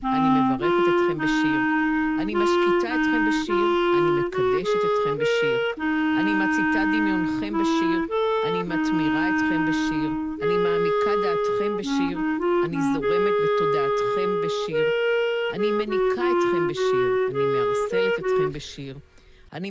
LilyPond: \new Staff \with { instrumentName = "clarinet" } { \time 4/4 \tempo 4 = 104 c'4 f'4 dis'2 | f'4 dis'4 f'4. fis'8 | gis'4 ais'4 dis'2~ | dis'4 e'4 a'4 dis'4~ |
dis'2 gis'2~ | gis'8 cis'8 dis'8 f'8 cis'8 gis'4.~ | gis'4. ais'4. gis'8 fis'8 | f'4 fis'4 gis'4 ais'8 fis'8 | }